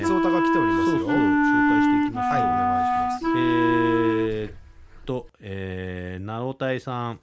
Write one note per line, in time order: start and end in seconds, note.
0.00 1.04 E4
1.04 2.11 D4
2.12 3.19 B3
3.20 4.28 E4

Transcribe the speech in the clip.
普通おたが来ておりますよ。そうそう、紹介していきましょう。はい、お願いします。えーっと、えー、なおたいさん。